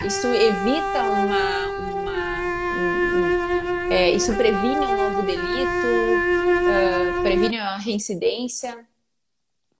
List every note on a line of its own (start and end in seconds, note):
0.00 2.14 G4
2.14 4.28 F4
4.31 5.36 G4
5.36 7.50 F4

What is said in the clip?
Isso evita uma. uma um, é, isso previne um novo delito, uh, previne a reincidência?